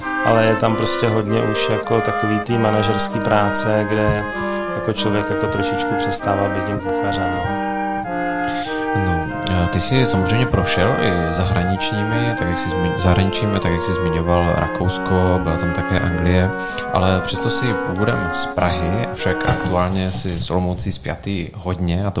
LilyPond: <<
  \new Staff \with { instrumentName = "flute" } { \time 4/4 \tempo 4 = 97 c''4 d''4 dis''4 f''4 | g''4 dis''4 c''4 d''4 | dis''4 f''4 dis''4 f''4 | g''4 f''4 g''4 f''4~ |
f''4 dis''4. f''8 g''4~ | g''4 f''8 dis''8 cis''4 c''4 | ais'4 cis''4 ais'4 b'4 | ais'4 gis'4 fis'4 ais'4 | }
  \new Staff \with { instrumentName = "oboe" } { \time 4/4 g'8 a'8 b'4 c''4 d''4 | dis''4 ais'4 gis'2 | ais'4. gis'8 g'4 ais'4~ | ais'4 gis'4 g'4 c''4 |
ais'8 f'8 g'4. gis'8 ais'4 | c''2 ais'4 gis'4 | fis'4 gis'4. fis'4 f'8 | fis'4 f'4 cis'4 fis'4 | }
  \new Staff \with { instrumentName = "clarinet" } { \time 4/4 dis'4 f'4 g'4 gis'4 | ais'4 dis'2 f'4 | dis'4 d'4 dis'4 d'4 | dis'4 d'4 dis'2 |
d'4 ais2 dis'4~ | dis'4 f'2~ f'8 dis'8 | cis'2. b4 | cis'4. b8 ais4 dis'4 | }
  \new Staff \with { instrumentName = "bassoon" } { \time 4/4 c'2~ c'8 ais8 gis4 | g2 gis4 g8 f8 | g8 dis8 ais4 c'4 ais8 gis8 | g4 f4 dis4 gis4 |
ais4 dis2 dis'8 d'8 | c'8 ais8 a4 ais4 f4 | fis4 f4 fis4 gis4 | ais8 b8 cis'8 cis8 fis4 dis8 cis8 | }
>>